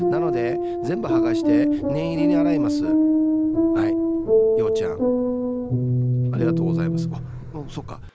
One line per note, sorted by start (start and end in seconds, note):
0.00 1.06 F4
1.08 1.42 E4
1.42 1.77 D4
1.82 2.14 C#4
2.14 2.83 D4
2.83 3.54 D#4
3.54 4.24 E4
4.26 4.97 A3
4.99 5.70 B3
5.70 6.37 B2
6.37 7.08 E3